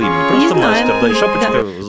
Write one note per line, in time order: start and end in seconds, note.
0.00 0.55 C#4
0.00 0.51 F4
0.00 0.80 G#4
0.00 0.53 C#5
0.51 1.09 C4
0.51 1.06 D#4
0.51 1.62 G#5
0.82 1.09 A#4
1.09 1.62 G#3
1.09 1.62 G#4
1.09 1.62 C5